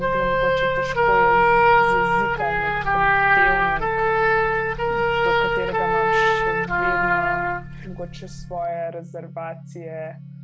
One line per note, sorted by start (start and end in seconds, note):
0.00 0.95 C5
0.95 2.37 A#4
2.37 2.84 G#4
2.84 3.80 G4
3.80 4.75 A4
4.78 5.72 A#4
5.72 6.67 A4
6.68 7.63 F4